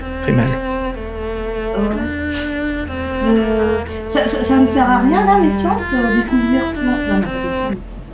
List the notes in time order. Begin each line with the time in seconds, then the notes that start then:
0.00 C4
0.95 A3
1.93 D4
2.87 C4
3.37 A#3
3.87 A3
4.83 G3
5.78 F4
6.28 E4
6.74 D4
7.24 C4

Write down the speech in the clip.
primales. Ouais. Ça, ça, ça ne sert à rien là, mes sciences, euh, découvrir plantes. Bah non, pas des plantes.